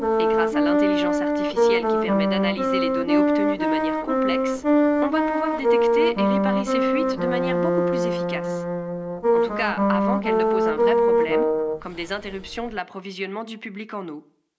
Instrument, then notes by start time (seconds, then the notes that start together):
bassoon
0.00 A3
0.51 D4
1.55 A#3
1.81 A3
2.06 G3
2.55 C4
3.06 D4
3.58 D#4
4.06 C4
4.63 D4
5.10 D#4
5.62 A#3
6.15 G3
6.65 C4
7.16 F3
9.21 A#3
9.48 G#3
9.76 G3
10.22 A3
10.76 A#3
11.27 D#3